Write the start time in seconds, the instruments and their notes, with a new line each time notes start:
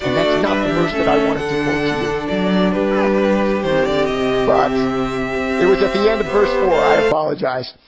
0.00 cello B3, viola D4, violin F#4 D5
0.21 cello A3
0.45 cello G3, violin B4 E5
0.66 cello E3, violin G4
0.90 cello A3, viola C#4, violin A4
1.35 cello D3, viola D4, violin F#5
2.28 cello F#3, violin D5
2.71 cello G3, violin G4 B4
3.62 cello D#3, viola C4, violin C5
3.85 cello D3, violin D5
4.05 cello C3, violin D#5
4.54 violin E5
5.35 cello C4
6.25 cello B3, viola G4, violin C5
6.70 cello A3, viola A4, violin F5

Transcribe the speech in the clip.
And that's not the verse that I wanted to quote to you. but, it was at the end of verse 4, I apologize,